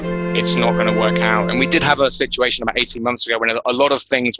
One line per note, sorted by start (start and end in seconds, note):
0.00 1.94 F3
0.00 1.95 A3
0.00 1.98 F4
0.00 1.95 C5